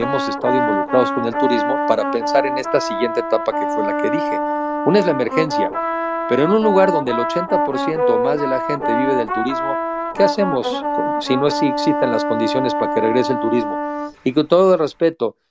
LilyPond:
\new Staff \with { instrumentName = "trombone" } { \time 4/4 \tempo 4 = 136 cis'4 d'4 cis'4 d'4~ | d'8 cis'8 d'4 e'2 | d'1 | c'8 d'8 e'2 d'4 |
e'4 d'8 cis'8 b4 e'4 | d'4 fis'8 e'4. d'8 cis'8 | b16 cis'16 d'4 cis'8 d'2~ | d'1 | }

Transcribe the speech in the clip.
hemos estado involucrados con el turismo para pensar en esta siguiente etapa que fue la que dije. Una es la emergencia, pero en un lugar donde el 80% o más de la gente vive del turismo, ¿qué hacemos si no existen las condiciones para que regrese el turismo? Y con todo el respeto,